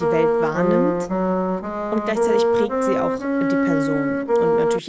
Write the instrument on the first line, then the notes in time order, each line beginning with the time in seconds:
bassoon
0.00 A#3
0.53 F3
1.08 F#3
1.61 G#3
2.14 A#3
2.68 C4
3.19 C#4
4.27 A#3